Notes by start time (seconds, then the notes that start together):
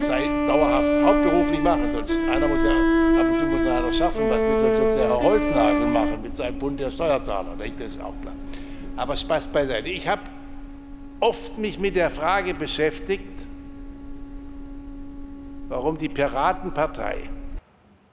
0.00 D4
2.07 E4
4.14 A3
5.21 D4
6.17 C#4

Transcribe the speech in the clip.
Zeit dauerhaft hauptberuflich machen. Sonst einer muss ja ab und zu muss einer schaffen, was mit sonst soll der Herr Holznagel machen mit seinem Bund der Steuerzahler. Das ist auch klar. Aber Spaß beiseite. Ich habe oft mich mit der Frage beschäftigt, warum die Piratenpartei,